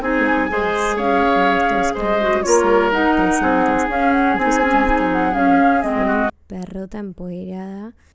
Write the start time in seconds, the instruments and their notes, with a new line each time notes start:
0.00 bassoon C4, clarinet D#4, oboe G#4, flute G#5
0.49 bassoon G#3, clarinet G#4, oboe C5
0.96 bassoon C#4, oboe C#5, flute F5
1.94 bassoon G#3, oboe C5, flute D#5
2.21 clarinet F#4
2.42 bassoon A#3, clarinet F4, oboe A#4, flute C#5
2.90 bassoon D#4, clarinet D#4, flute F#5
3.41 bassoon C4, oboe G#4
3.88 bassoon C#4, clarinet C#4, flute F5
4.12 flute F#5
4.35 bassoon C4, clarinet D#4, flute G#5
4.62 clarinet C#4
4.85 clarinet D#4
5.12 flute F#5
5.32 clarinet C#4, bassoon C#4, flute F5
5.81 bassoon G#3, clarinet C4, flute D#5
6.06 oboe F#4